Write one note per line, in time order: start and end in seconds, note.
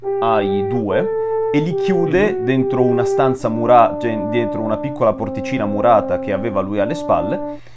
0.02 0.86 G4
0.87 1.69 A4
1.69 2.11 G4
2.13 2.54 F#4
2.54 3.38 G4
3.38 5.07 D4
5.09 6.75 C4
6.75 7.59 D4